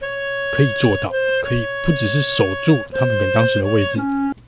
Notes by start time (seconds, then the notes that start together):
0.01 C#5
1.10 C5
1.43 C#5
2.91 C5
3.63 C#5
3.97 C#4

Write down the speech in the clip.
可以做到，可以不只是守住他们跟当时的位置，